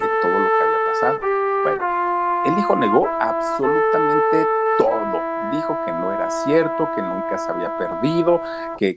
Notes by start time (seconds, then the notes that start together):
0.00 A4
1.22 G4
1.80 F4
3.03 E4
3.63 A4
4.86 E4